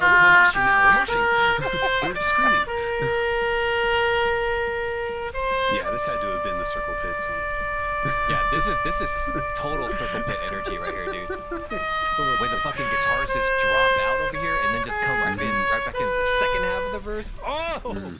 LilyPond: \new Staff \with { instrumentName = "oboe" } { \time 4/4 \tempo 4 = 113 f'4 g'4 ais'4 c''4 | d''4 ais'2.~ | ais'2 c''4 d''4~ | d''1~ |
d''1~ | d''2 dis''2 | cis''4 c''2 cis''4 | gis'4 cis''4 b'2 | }